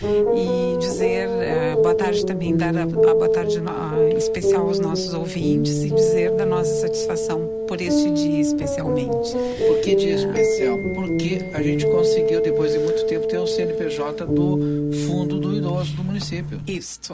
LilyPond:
\new Staff \with { instrumentName = "tuba" } { \time 4/4 \tempo 4 = 122 gis8 ais8 b4 ais4 b8 a8 | gis8 fis8 e4 a4 gis4 | a4 g4 fis4 d4 | a1 |
d'4. cis'8 b8 ais8 b8 a8 | g4 a8 g8 fis8 e8 fis8 d8 | a1~ | a4 d2. | }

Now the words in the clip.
e dizer uh, boa tarde também dar a, a boa tarde uh, especial aos nossos ouvintes e dizer da nossa satisfação por este dia especialmente. Por que dia uh, especial? Porque a gente conseguiu depois de muito tempo ter o CNPJ do Fundo do Idoso do município. Isso.